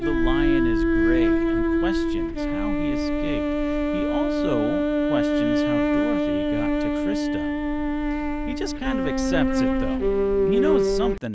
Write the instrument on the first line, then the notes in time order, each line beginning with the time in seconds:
viola
0.00 E4
2.34 D4
8.83 C4
9.99 G3